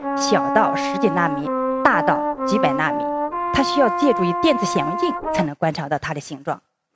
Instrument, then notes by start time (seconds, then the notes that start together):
trombone
0.00 C#4
1.43 C4
1.90 D4
2.36 C4
2.84 D4
3.31 F4
5.24 D#4